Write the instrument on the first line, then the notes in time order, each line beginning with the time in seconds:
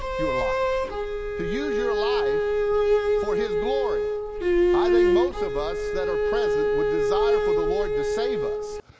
viola
0.00 C5
0.90 G#4
4.40 F4
5.33 G#4